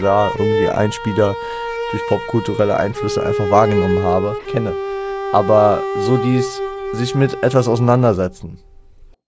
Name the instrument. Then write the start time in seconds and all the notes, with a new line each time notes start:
violin
0.00 A#4
0.37 A4
0.75 A#4
2.93 G#4
4.44 G4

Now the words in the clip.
da irgendwie Einspieler durch popkulturelle Einflüsse einfach wahrgenommen habe, kenne. Aber so dies sich mit etwas auseinandersetzen.